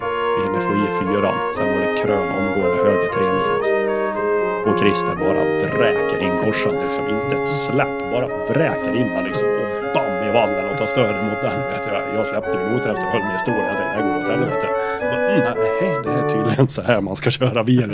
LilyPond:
<<
  \new Staff \with { instrumentName = "trumpet" } { \time 4/4 \tempo 4 = 116 cis''4 c''4 cis''4 dis''4 | f''4. dis''8 cis''4 dis''8 cis''8 | c''4 cis''4 dis''2~ | dis''4 f''2. |
dis''2. f''4~ | f''1 | fis''4 a''4 gis''4 fis''4 | e''8 fis''8 gis''4 e''4 d''4 | }
  \new Staff \with { instrumentName = "horn" } { \time 4/4 ais'4. a'8 ais'4 gis'4~ | gis'8 ais'8 c''4 ais'2 | gis'2 g'4 gis'4~ | gis'1~ |
gis'2 c''4 cis''4~ | cis''1~ | cis''2 b'4 a'8 b'8 | cis''4 d''4 cis''4 a'4 | }
  \new Staff \with { instrumentName = "trombone" } { \time 4/4 f'2. dis'4 | cis'4 c'4 f'4 dis'4~ | dis'4 f'4 ais4 c'8 cis'8 | dis'8 c'8 cis'2. |
dis'2 gis'2~ | gis'1 | cis'4 fis'8 e'8 d'8 e'8 fis'8 g'8 | a'4 b'4 e'4 fis'4 | }
  \new Staff \with { instrumentName = "tuba" } { \time 4/4 ais4 f4 ais4 c'4 | cis'4 a4 ais8 gis8 g4 | gis8 fis8 f4 dis4 gis8 ais8 | c'8 gis8 cis'4 cis4 cis'4~ |
cis'4 c'4 gis4 cis'4~ | cis'1 | a8 gis8 fis4 b8 cis'8 d'4 | cis'4 b4 a4 d4 | }
>>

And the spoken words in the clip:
Vi hinner få i fyran, sen var det krön omgående höger 3 minus. Och Christer bara vräker in korsan liksom, inte ett släpp, bara vräker in den liksom och bam i vallen och tar stöd emot den. Vet jag, jag släppte ju not efter och höll mig stor, jag tänkte det här går ju åt helvete. Bara, mm, nej, det är tydligen så här man ska köra bil.